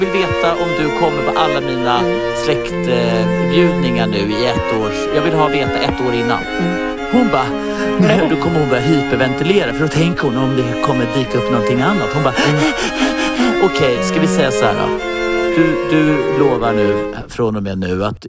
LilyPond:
<<
  \new Staff \with { instrumentName = "violin" } { \time 4/4 \tempo 4 = 112 cis''4 f''4. dis''8 d''4~ | d''4 c''2. | cis''4 dis''4 f''4 fis''4~ | fis''4 f''4 dis''4 f''4~ |
f''2. dis''4~ | dis''2 f''4 fis''4 | gis''4 f''4 dis''2 | f''4 cis''2 c''4 | }
  \new Staff \with { instrumentName = "violin" } { \time 4/4 ais'4 c''8 ais'8 c''4 ais'4~ | ais'4 a'2. | ais'4 gis'2 ais'4 | gis'1~ |
gis'1~ | gis'8 ais'8 c''4 cis''2 | dis''4 cis''2 c''8 ais'8 | c''2 ais'4 gis'4 | }
  \new Staff \with { instrumentName = "viola" } { \time 4/4 f'1~ | f'1~ | f'4 dis'4 cis'2 | dis'4 cis'4. c'8 cis'4~ |
cis'2. dis'4~ | dis'4 gis'2 ais'4 | dis'4 f'8 gis'8 ais'4 gis'8 fis'8 | f'2 g'4 dis'4 | }
  \new Staff \with { instrumentName = "cello" } { \time 4/4 ais4 a2 ais4 | ais,4 f2. | ais8 c'8 cis'8 c'8 cis'8 b8 ais4 | c'4 cis'4 gis4 cis4~ |
cis2 cis'4 c'4~ | c'4 gis4 cis'8 c'8 ais4 | c'4 cis'4 fis4 gis4 | a4 ais4 dis4 gis4 | }
>>